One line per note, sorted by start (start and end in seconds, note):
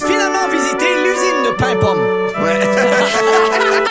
0.00 0.38 D4
0.00 1.57 F#4
0.00 0.77 A4
0.00 2.33 D5
0.40 0.78 C#4
0.77 1.55 B3
0.77 1.15 B4
1.15 1.53 C#5
1.53 2.33 F#3
1.53 2.36 A4
1.53 3.09 D5
2.33 3.11 G3
2.33 3.11 B4
2.33 3.87 E5
3.11 3.87 A3
3.11 3.50 A4
3.11 3.50 C#5
3.50 3.87 G4
3.50 3.87 B4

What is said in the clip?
finalement visité l'usine de pain-pomme. Ouais.